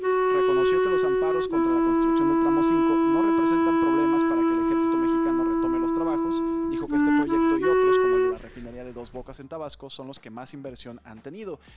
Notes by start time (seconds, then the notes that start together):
0.00 F#4
1.48 E4
6.87 D4
7.25 E4
7.59 F#4